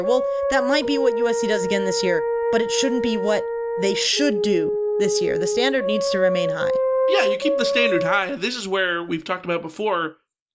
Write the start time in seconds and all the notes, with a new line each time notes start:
0.00 C#5
0.81 A#4
4.13 G#4
5.77 C#5
6.58 C5
7.39 C#5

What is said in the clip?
Well, that might be what USC does again this year, but it shouldn't be what they should do this year. The standard needs to remain high. Yeah, you keep the standard high. This is where we've talked about before